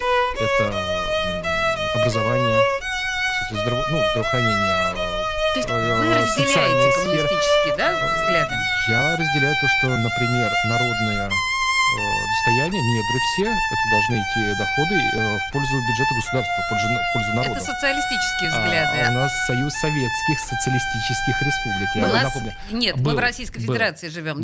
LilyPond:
\new Staff \with { instrumentName = "violin" } { \time 4/4 \tempo 4 = 85 b'8 cis''8 dis''4 e''8 dis''8 cis''4 | fis''4 dis''4 e''4 dis''4 | e''4 cis''4 d''4 e''4 | fis''4 g''4 f''2 |
c'''4 a''4 ais''4 a''4 | g''2 a''4 f''4~ | f''4 fis''2. | a''4 g''2. | }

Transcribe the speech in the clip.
это м, образование, кстати, здраво- ну, здравоохранение. э, То есть э, вы разделяете сферы. коммунистические да, Э, взгляды? Я разделяю то, что, например, народные э, достояния, недры все, это должны идти доходы э, в пользу бюджета государства, в пользу, в пользу народа. Это социалистические А, взгляды. а у нас Союз Советских Социалистических Республик. Я У нас- напомню. Нет, мы Был, в Российской был, Федерации живем.